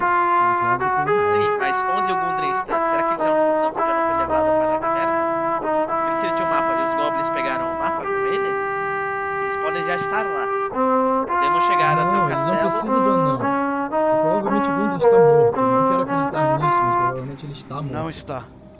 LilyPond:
\new Staff \with { instrumentName = "trombone" } { \time 4/4 \tempo 4 = 112 f'4. fis'8 gis'4 fis'4~ | fis'4 e'4 dis'4 e'4 | dis'4 e'4. dis'8 e'4~ | e'2. g'4~ |
g'1 | c'4 f'2 e'4 | c'4 cis'4 dis'4 cis'4 | ais4 c'4 cis'8 dis'8 f'4 | }